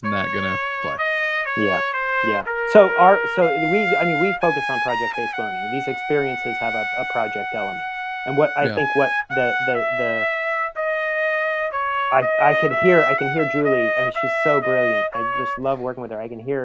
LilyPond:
\new Staff \with { instrumentName = "trumpet" } { \time 4/4 \tempo 4 = 123 cis''2 dis''4 cis''4 | c''4 ais'2 f''4~ | f''4 gis''4 ais''8 gis''8 fis''4~ | fis''1~ |
fis''2 gis''4 fis''4 | e''2 dis''2 | cis''4 dis''4 e''4 fis''8 e''8 | dis''4 e''4 dis''4 cis''4 | }